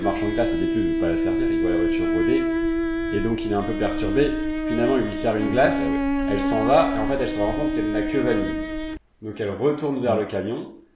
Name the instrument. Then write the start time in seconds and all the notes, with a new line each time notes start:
viola
0.00 E4
3.60 D#4
5.37 C#4
7.18 D#4